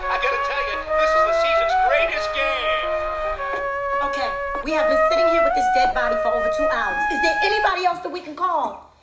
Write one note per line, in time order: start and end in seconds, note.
0.01 0.85 C#5
0.86 1.27 D#5
1.27 1.69 E5
1.69 1.88 F#5
1.88 2.10 E5
2.11 3.36 D#5
3.36 4.63 C#5
4.67 5.09 D#5
5.09 5.50 E5
5.50 5.92 F#5
5.93 6.74 D#5
6.74 7.69 G#5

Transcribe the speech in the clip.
I gotta tell you, this is the season's greatest game. Okay, we have been sitting here with this dead body for over two hours. Is there anybody else that we can call?